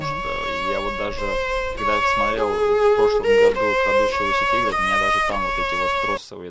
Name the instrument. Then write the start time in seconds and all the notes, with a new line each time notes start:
viola
0.00 C#5
1.17 C5
1.77 C#5
2.37 G#4
3.24 A#4
3.55 C5
4.11 C#5
4.71 D#5
5.32 C#5